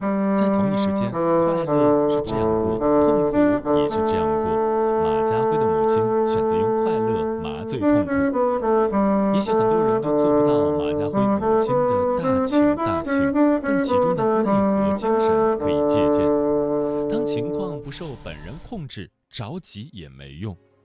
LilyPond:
\new Staff \with { instrumentName = "bassoon" } { \time 4/4 \tempo 4 = 108 g2 e4 d4 | a,4 d4 d'8 d8 a4~ | a1~ | a2 d'8 cis'8 b8 a8 |
g4 a4 d2 | g8 a8 b4 c'8 d'8 e'8 cis'8 | d'8 cis'8 b8 a8 g4 a4 | d1 | }